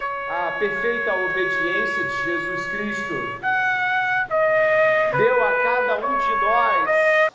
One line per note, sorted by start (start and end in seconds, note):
0.00 3.41 C#5
3.41 4.27 F#5
4.29 5.12 D#5
5.12 5.98 B4
6.01 6.86 C#5
6.86 7.29 D#5